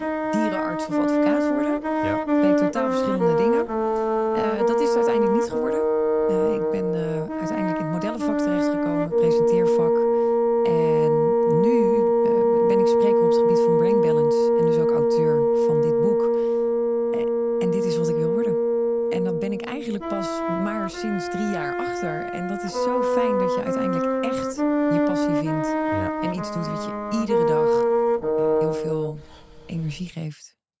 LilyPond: \new Staff \with { instrumentName = "bassoon" } { \time 4/4 \tempo 4 = 66 dis'4 d'4 dis'8 d'8 c'8 ais8 | a4 ais4 dis2 | dis'4 d'4 ais2~ | ais1~ |
ais1~ | ais2 e'4 f'4~ | f'4 b4 c'4 d'4 | dis'4 gis4 ais4 dis4 | }